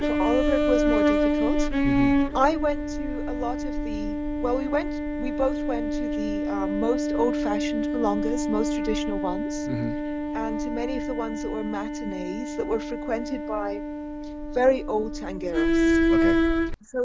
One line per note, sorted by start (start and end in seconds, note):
0.00 1.71 D4
1.71 2.29 C#4
2.31 15.53 D4
15.53 16.69 E4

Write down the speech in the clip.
For Oliver, it was more difficult. Mm-hmm. I went to a lot of the well, we went. We both went to the uh, most old-fashioned milongas, most traditional ones. Mm-hmm and to many of the ones that were matinees that were frequented by very old tangueros. Okay. So